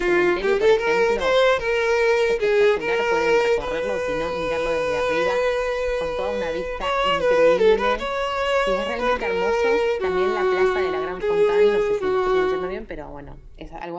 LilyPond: \new Staff \with { instrumentName = "violin" } { \time 4/4 \tempo 4 = 150 f'4 g'8 a'8 ais'4 c''4 | ais'2 gis'4 ais'4~ | ais'4 b'2.~ | b'1~ |
b'4 cis''4 b'4 a'8 b'8 | cis''2~ cis''8 b'8 ais'4~ | ais'4 fis'2. | gis'2 fis'2 | }